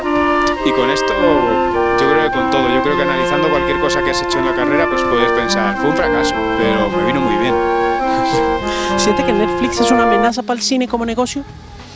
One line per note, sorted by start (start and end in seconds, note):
0.00 0.58 D4
0.00 0.57 F4
0.00 0.55 D5
0.00 1.15 A#5
0.55 1.15 D#4
0.55 1.16 G4
0.55 1.70 C5
1.16 1.45 D4
1.16 2.31 F4
1.16 1.75 A5
1.45 1.72 C4
1.72 2.29 A#3
1.72 2.29 D5
1.72 2.85 G5
2.31 2.87 C4
2.31 2.88 E4
2.31 4.60 C5
2.85 4.00 F3
2.85 5.74 F4
2.85 5.14 A5
4.00 4.28 F4
4.29 4.58 E4
4.59 4.87 D4
4.59 5.73 D5
4.89 5.15 C4
5.15 5.43 A#3
5.15 6.88 G5
5.47 5.75 G3
5.73 6.01 C4
5.73 6.02 E4
5.73 7.45 C5
6.01 6.30 A#3
6.01 6.32 D4
6.32 6.60 A3
6.32 6.89 E4
6.60 6.89 G3
6.89 7.46 F3
6.89 8.01 F4
6.89 7.45 G#5
7.45 7.97 A#3
7.45 8.02 C#5
7.45 8.60 G5
7.97 8.26 C4
7.97 8.58 E4
7.97 9.74 C5
8.31 8.59 A#3
8.59 8.87 G#3
8.59 10.30 F4
8.59 9.74 G#5
8.87 9.15 G3
9.15 9.72 F3
9.75 10.30 A#3
9.75 10.30 D5
9.75 10.30 F5